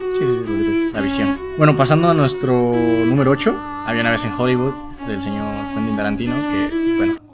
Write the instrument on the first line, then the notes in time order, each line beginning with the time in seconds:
viola
0.00 F#4
0.46 E4
0.95 C#4
1.35 F#4
2.73 E4
3.15 D4
4.98 C#4
6.26 D4
6.70 E4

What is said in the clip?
Sí, sí, sí, lo que te digo, la visión. Bueno, pasando a nuestro número 8, había una vez en Hollywood del señor Quentin Tarantino, que bueno,